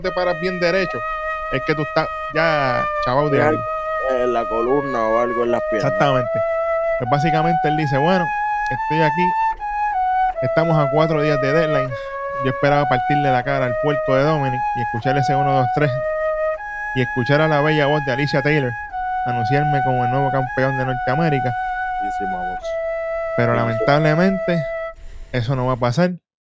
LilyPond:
\new Staff \with { instrumentName = "flute" } { \time 4/4 \tempo 4 = 77 dis''2. d''4 | dis''2 cis''4 dis''4 | e''4 fis''4 gis''4~ gis''16 a''8.~ | a''16 gis''8 fis''8 e''4 dis''4 cis''8.~ |
cis''16 fis''4 dis''4 gis''4 fis''8.~ | fis''16 dis''4 gis''2~ gis''8.~ | gis''16 fis''2 gis''8 fis''4~ fis''16~ | fis''4 e''2. | }